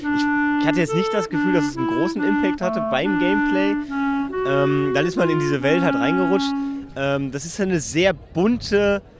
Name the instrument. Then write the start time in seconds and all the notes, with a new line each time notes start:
clarinet
0.00 D4
0.85 A4
1.29 D4
1.73 E4
2.14 D4
2.58 A3
3.01 D4
3.86 C#4
4.29 F#4
5.13 F4
5.57 C#4